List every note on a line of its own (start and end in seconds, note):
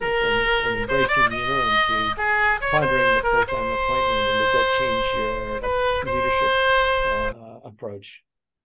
0.00 0.87 A#4
0.88 1.08 C5
1.08 1.29 D5
1.29 2.16 D#5
2.17 2.60 G#4
2.60 2.81 C#5
2.81 3.23 C5
3.23 3.44 A#4
3.47 5.62 C5
5.62 6.05 B4
6.05 7.32 C5